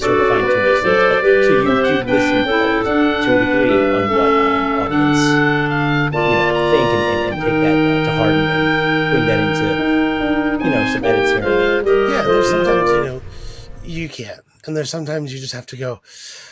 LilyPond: <<
  \new Staff \with { instrumentName = "oboe" } { \time 4/4 \tempo 4 = 147 d''1 | e''8 fis''8 g''2 fis''4~ | fis''4 e''2. | fis''2 f''4 a''4 |
ais''2 g''2~ | g''1~ | g''2 gis''4 g''4 | f''4 dis''2 d''4 | }
  \new Staff \with { instrumentName = "clarinet" } { \time 4/4 a'4 b'4 c''4 b'4 | c''4 b'4 a'2 | b'2 a'2~ | a'2. d''4~ |
d''2 ais'2~ | ais'1~ | ais'2 c''4 g'4 | c''4 ais'4 c''4. ais'8 | }
  \new Staff \with { instrumentName = "clarinet" } { \time 4/4 fis'4. g'8 a'4 g'4~ | g'4 d'4 e'4 d'4~ | d'2 cis'2 | d'2. f'4~ |
f'2 dis'2~ | dis'1~ | dis'1 | f'4 g'4 f'2 | }
  \new Staff \with { instrumentName = "tuba" } { \time 4/4 d'8 cis'8 b4 fis4 g4 | c'4 b4 cis'4 d'4 | b4 g4 a2 | d2. ais4~ |
ais2 dis2~ | dis1 | dis'4 d'4 c'4 ais4 | gis4 g4 a8 f8 ais4 | }
>>